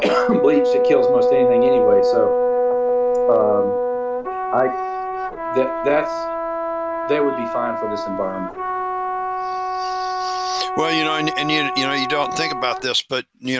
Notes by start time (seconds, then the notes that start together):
0.00 B3
4.24 F#4
5.32 E4
8.54 F#4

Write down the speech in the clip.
bleach that kills most anything anyway. So, um, I, that, that's, they would be fine for this environment. Well, you know, and, and you you know you don't think about this, but you